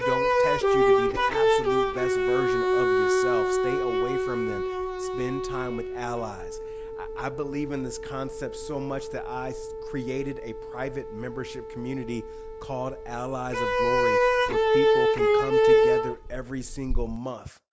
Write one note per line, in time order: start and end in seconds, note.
0.00 0.61 B4
0.61 1.10 G4
1.15 1.31 B4
1.33 1.64 A4
1.64 1.96 G4
1.96 6.30 F#4
6.30 13.53 A4
13.53 14.50 B4
14.52 15.16 A4
15.18 15.48 G#4
15.48 16.13 A4